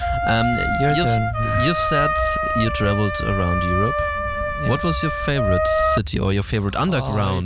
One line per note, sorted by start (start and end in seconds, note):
0.00 1.33 F5
1.33 2.65 D#5
2.65 5.31 D5
5.35 5.98 D#5